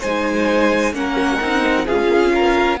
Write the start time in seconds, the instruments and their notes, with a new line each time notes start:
0.00 cello G#3, viola D#4, violin C5 G#5
0.93 cello A#3, viola C#4, violin A#4 F#5
1.40 cello C4, viola D#4
1.85 cello C#4, viola F4, violin G#4 F5
2.34 violin A#4